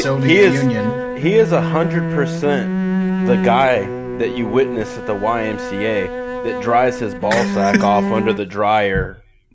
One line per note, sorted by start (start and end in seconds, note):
0.00 1.20 B3
1.20 2.40 E3
2.43 3.59 F#3
3.59 4.79 B2
4.81 7.20 B3
7.20 8.37 G3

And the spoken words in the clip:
Soviet he is, Union. He is a hundred percent the guy that you witness at the YMCA that dries his ball sack off under the dryer,